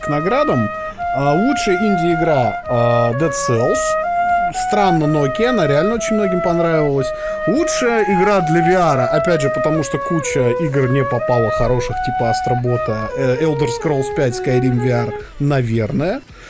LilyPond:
\new Staff \with { instrumentName = "flute" } { \time 4/4 \tempo 4 = 126 dis''2 f''2~ | f''4. dis''4 cis''4 dis''8~ | dis''8 f''4 fis''4 dis''4.~ | dis''8 e''2 dis''4.~ |
dis''8 gis''4 fis''4 e''4 dis''8~ | dis''8 cis''4 b'4 cis''4 dis''8~ | dis''8 b'8 fis''4. dis''8 cis''8 b'8 | ais'4 gis'4 fis'4 gis'4 | }